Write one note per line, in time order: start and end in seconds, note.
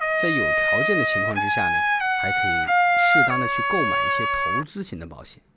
0.00 1.32 D#5
1.35 2.00 G#5
2.00 2.66 F#5
2.67 3.29 F5
3.29 4.61 C#5